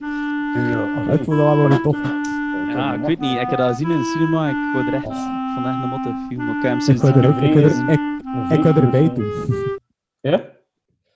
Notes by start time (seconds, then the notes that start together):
0.01 D4
1.27 E4
1.89 D4
3.17 B3
3.80 E4
4.42 D4
5.06 C4
6.35 D4
6.95 C4
7.58 D4
8.21 C4
9.16 G#4
9.48 G4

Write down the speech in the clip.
Ja, Ja, Ik vond dat wel een tof. ja ik weet niet. Ik heb dat gezien in de cinema. Ik, word er echt, ik vond echt een mottige film. maar Ik heb hem Ik sinds wou er ik wou er, Een ik, Een ik wou vrij erbij doen. Ja?